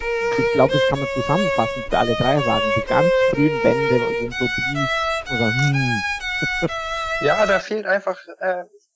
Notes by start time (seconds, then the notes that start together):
0.00 A#4
0.68 C5
0.94 C#5
1.91 D#5
2.37 C#5
2.87 C5
3.33 A#4
4.31 F#5
4.74 E5
5.26 F#5
5.73 G#5
6.19 F#5
6.68 E5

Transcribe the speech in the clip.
ich glaube, das kann man zusammenfassend für alle drei sagen. Die ganz frühen Bände sind so die, und sagen, hm. Ja, da fehlt einfach, äh,